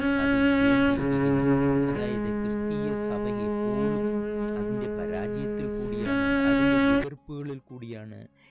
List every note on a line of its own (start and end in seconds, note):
0.00 0.97 C#4
0.98 1.95 C#3
1.95 6.05 G#3
6.05 7.02 C#4